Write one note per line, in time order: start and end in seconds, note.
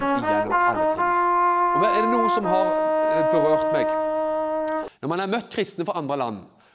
0.00 0.22 C#4
0.22 0.47 D#4
0.51 0.74 F4
0.74 0.97 D#4
0.97 2.43 F4
2.43 4.87 D#4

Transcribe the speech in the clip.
igjennom alle ting. Og Er det noe som har eh, berørt meg Når man har møtt kristne fra andre land